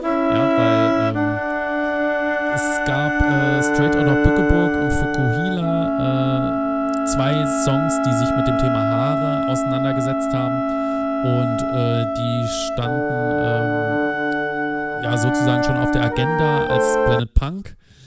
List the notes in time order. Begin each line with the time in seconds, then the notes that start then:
0.00 C#4 E4 A4 E5
1.12 D4 F#5
3.35 D3
5.56 A3 C#4 E5
12.77 D3 D4 F#5
15.01 D4
16.09 A#3 A#4 G5
16.67 A3 C5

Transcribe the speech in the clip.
ja, weil ähm, es gab äh, Straight Outta Bückeburg und Fukuhila, äh, zwei Songs, die sich mit dem Thema Haare auseinandergesetzt haben und äh, die standen ähm, ja sozusagen schon auf der Agenda als Planet Punk